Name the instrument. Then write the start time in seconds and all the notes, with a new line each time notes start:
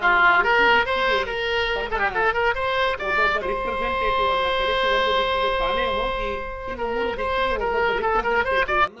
oboe
0.01 F4
0.43 A#4
0.85 C5
1.26 A#4
1.90 A4
1.99 G4
2.14 A4
2.33 A#4
2.54 C5
2.98 D5
3.41 C5
6.77 A#4
7.17 C5
7.59 A#4
8.01 A4
8.23 A#4
8.44 C5
8.67 D5